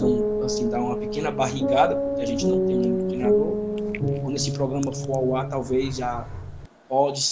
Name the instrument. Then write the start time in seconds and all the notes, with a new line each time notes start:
tuba
0.00 G#3
1.60 C#4
2.41 F#3
3.21 G#3
4.01 C#3